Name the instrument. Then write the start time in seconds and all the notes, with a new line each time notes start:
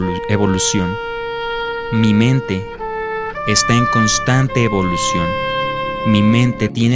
oboe
0.00 A#4
2.79 A4
3.33 D5
4.47 C5